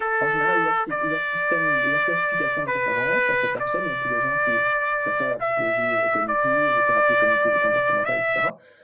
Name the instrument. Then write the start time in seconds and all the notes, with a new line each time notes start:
trumpet
0.00 A4
0.90 D5
2.66 B4
3.59 D5
5.40 E5
6.27 D5
8.05 E5